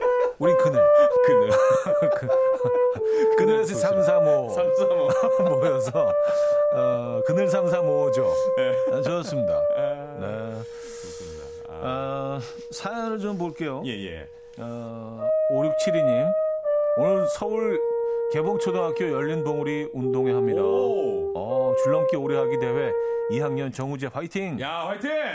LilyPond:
\new Staff \with { instrumentName = "horn" } { \time 4/4 \tempo 4 = 81 b'8 c''8 d''8 b'8 c''8 d''8 c''8 b'8 | a'4 d''4 c''2 | d''4. c''2~ c''8~ | c''8 d''4 ais'2~ ais'8~ |
ais'1~ | ais'8 dis''2 d''4 ais'8~ | ais'2. g'4~ | g'4 c''4 ais'2 | }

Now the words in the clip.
우린 그늘. 그늘. 그, 그늘에서 335. 335. 모여서, 어, 그늘 335죠. 네. 아, 좋았습니다. 아, 네. 좋습니다. 아. 어, 사연을 좀 볼게요. 예, 예. 어, 5672님. 오늘 서울 개봉초등학교 열린 봉우리 운동회 합니다. 오. 어, 줄넘기 오래 하기 대회 2학년 정우재 화이팅! 야, 화이팅!